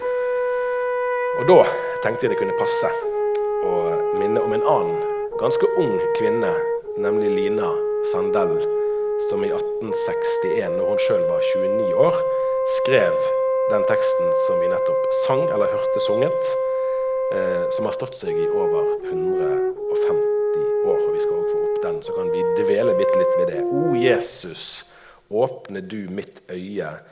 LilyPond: \new Staff \with { instrumentName = "horn" } { \time 4/4 \tempo 4 = 79 b'2. ais'4 | gis'2. ais'4~ | ais'4 gis'2.~ | gis'4 ais'4 c''2~ |
c''1~ | c''1 | gis'4 fis'4 gis'2~ | gis'4 ais'4 c''4 f'4 | }